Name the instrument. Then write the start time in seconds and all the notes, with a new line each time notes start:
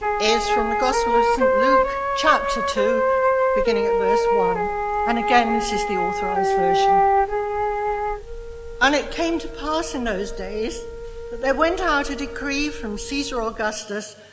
flute
0.01 G#4
0.91 A#4
1.39 C5
1.83 C#5
2.75 C5
3.64 A#4
4.55 G#4
6.35 G4
7.28 G#4
8.18 A#4